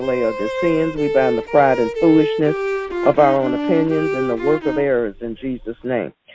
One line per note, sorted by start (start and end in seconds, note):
0.00 0.96 C5
0.96 1.44 A4
1.46 1.94 A#4
1.94 2.42 A4
2.44 2.90 G4
2.90 3.15 F4
3.15 3.39 D#4
3.40 3.88 D4
3.88 4.37 G4
4.37 4.61 F4
4.61 4.85 D#4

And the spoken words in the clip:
Laodiceans. We bind the pride and foolishness of our own opinions and the work of errors in Jesus' name.